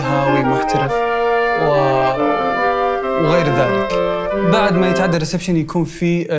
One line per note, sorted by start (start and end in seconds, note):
0.00 0.23 C4
0.00 0.21 D#4
0.00 0.42 C5
0.00 0.44 G#5
0.24 0.45 D4
0.24 0.44 F4
0.42 0.87 D#4
0.42 0.65 G4
0.42 0.64 A#4
0.42 0.85 G5
0.66 0.87 G#4
0.66 0.88 C5
0.85 1.73 A#3
0.85 1.51 A#4
0.85 1.94 D5
0.85 1.71 F5
1.51 1.70 G#4
1.70 2.16 D#4
1.70 2.13 G4
1.70 2.16 G5
1.94 2.12 C5
2.12 2.37 D4
2.12 2.56 A4
2.12 2.98 D5
2.12 3.02 F5
2.37 2.54 C4
2.54 2.97 B3
2.54 3.44 G4
3.01 3.22 C4
3.01 4.29 C5
3.01 3.45 E5
3.23 3.44 B3
3.44 3.65 A3
3.44 3.63 F4
3.44 3.66 F5
3.63 3.87 G3
3.63 3.85 G4
3.63 3.88 E5
3.87 4.31 F3
3.87 4.30 A4
3.87 4.71 D5
4.29 4.73 G3
4.29 5.17 G4
4.29 4.72 B4
4.71 5.16 C3
4.71 5.15 C5
4.71 5.14 E5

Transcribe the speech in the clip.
هاوي محترف و... وغير ذلك. بعد ما يتعدى ال reception يكون في